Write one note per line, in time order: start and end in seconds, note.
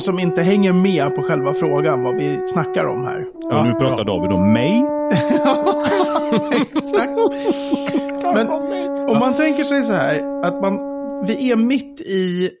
0.00 3.33 F#4
3.34 4.00 E4
4.03 6.69 D4
6.71 12.01 C#4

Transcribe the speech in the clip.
som inte hänger med på själva frågan, vad vi snackar om här och nu pratar David om mig. Exakt. Men om man tänker sig så här, att man, vi är mitt i,